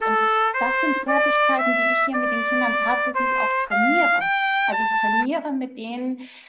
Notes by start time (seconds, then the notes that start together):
0.00 A4
0.53 C5
1.07 D5
1.57 E5
2.12 D5
3.14 C5
3.70 F5
4.20 G5
4.72 A5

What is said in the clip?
Und das sind Fertigkeiten, die ich hier mit den Kindern tatsächlich auch trainiere. Also ich trainiere mit denen,